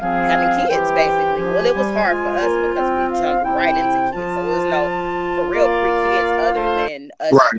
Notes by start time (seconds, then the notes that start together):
0.00 F3 C4 G#4 F5
0.68 E3 G4 C5 G5
1.36 F3 G#5
1.74 G3
2.06 G#3 F4
2.40 A#3
2.75 C4 G5
3.10 F5
3.41 C3 E4 G5
4.11 F3 F4 A5
5.51 A#3 D5 F5
6.54 A3 C5